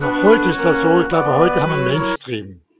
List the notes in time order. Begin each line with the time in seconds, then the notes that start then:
0.00 B3 D4 F#4 B4
0.51 C#4 C#5
0.57 A#3
1.09 B3 D5
1.39 B4
1.64 F#3 F#4 C#5
1.93 E4 A#4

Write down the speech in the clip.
Ne? Heute ist das so, ich glaube, heute haben wir einen Mainstream.